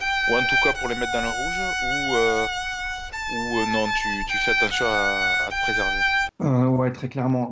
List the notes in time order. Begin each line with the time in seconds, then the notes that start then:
0.00 G5
0.74 F#5
3.12 A5
4.28 G5
4.70 F#5
5.50 G5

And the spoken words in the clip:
ou en tout cas pour les mettre dans le rouge ou, euh, ou euh, non, tu, tu fais attention à, te préserver? Euh, ouais, très clairement.